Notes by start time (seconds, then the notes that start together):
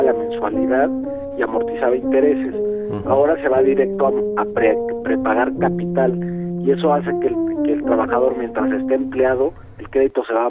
0.00 A#3
0.52 C4
1.02 C#4
1.52 A#3
2.02 C4
2.51 G#3
3.04 C#4
3.55 G3
4.04 G#3
4.56 A#3
5.05 C4
5.57 F3
7.06 F4
7.31 E4
7.55 D4
7.83 C4
8.08 A#3
8.58 C4